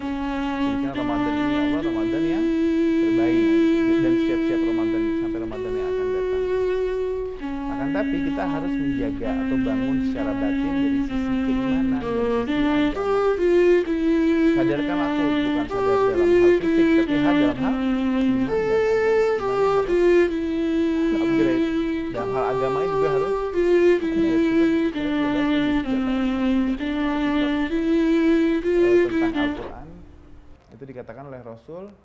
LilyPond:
\new Staff \with { instrumentName = "viola" } { \time 4/4 \tempo 4 = 65 cis'4 d'4 e'2~ | e'2 fis'2 | cis'2 c'4 cis'4 | c'4 ais8 d'8 g'8 f'8 e'4 |
d'4 g'8 f'8 e'8 d'8 c'4 | a'4 g'8 f'8 e'2 | g'4. f'8 e'4 d'4 | c'4 d'4 e'4 f'8 e'16 d'16 | }